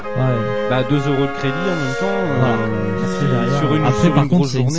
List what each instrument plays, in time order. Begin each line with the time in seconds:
0.00 cello G#3, trombone G#4, violin C5, oboe D#5
0.90 cello C#4, violin C#5, oboe F5
1.37 cello C4
1.80 cello A#3, trombone A#4
2.26 cello G#3
2.69 cello F#3, oboe D#5
3.61 cello G#3, trombone G#4, violin C5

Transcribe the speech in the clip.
Ouais. Bah, 2 euros de crédit en même temps. Voilà. euh, Après derrière, sur une, après sur par une contre grosse c'est une journée.